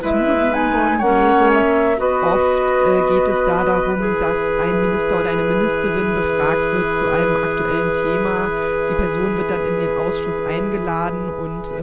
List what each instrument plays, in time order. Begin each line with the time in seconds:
0.00 bassoon G#3, clarinet E4, oboe B4, flute E5
0.49 clarinet D#4, flute G#5
0.98 bassoon A#3, clarinet C#4, oboe C#5, flute F#5
1.52 flute E5
1.96 bassoon B3, clarinet F#4, oboe B4, flute D#5
3.95 bassoon E3, clarinet G#4, flute E5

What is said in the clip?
zugewiesen worden wäre. Oft äh, geht es da darum, dass ein Minister oder eine Ministerin befragt wird zu einem aktuellen Thema. Die Person wird dann in den Ausschuss eingeladen und äh,